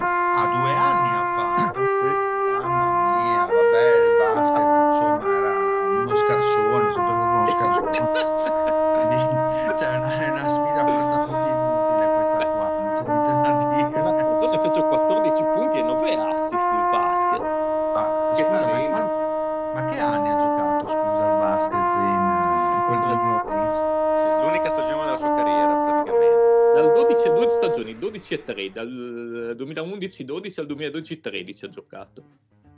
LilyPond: \new Staff \with { instrumentName = "trombone" } { \time 4/4 \tempo 4 = 69 f'2 g'4 f'4 | ais'4 d'4 g'4 gis'4 | f'4 dis'2. | d'4 dis'2 d'4 |
dis'2. f'4 | dis'2. d'4 | dis'4 f'2 dis'4~ | dis'4 d'4 ais2 | }